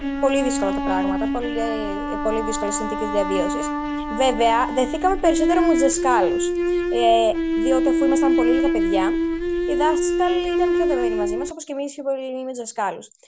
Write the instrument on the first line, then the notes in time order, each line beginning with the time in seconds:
viola
0.00 C#4
1.41 D4
5.23 E4
5.94 F4
7.33 E4
9.39 F4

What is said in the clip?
πολύ δύσκολα τα πράγματα, πολύ, ε, πολύ δύσκολες συνθήκες διαβίωσης. Βέβαια, δεθήκαμε περισσότερο με τους δασκάλους, ε, διότι αφού ήμασταν πολύ λίγα παιδιά, οι δάσκαλοι ήταν πιο δεμένοι μαζί μας, όπως και εμείς πιο πολύ με τους δασκάλους.